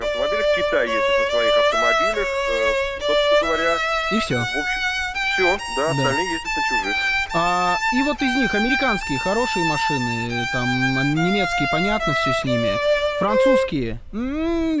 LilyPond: \new Staff \with { instrumentName = "violin" } { \time 4/4 \tempo 4 = 140 d''2 cis''4 d''4 | e''4 cis''2 d''4 | e''2 fis''2 | g''4 ais''2 a''4 |
g''4 a''2 g''4~ | g''4 a''2. | g''2 f''2 | e''4 d''2 c''4 | }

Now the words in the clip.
автомобилях, Китай ездит на своих автомобилях, собственно говоря. И все. В общем, все, да, да, остальные ездят на чужих. А, и вот из них американские хорошие машины, там немецкие, понятно, все с ними. Французские, м-м,